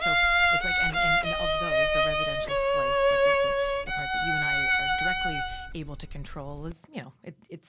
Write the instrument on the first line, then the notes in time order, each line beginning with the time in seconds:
violin
0.00 F5
0.60 F#5
0.93 F5
1.23 D#5
2.48 C#5
3.86 F#5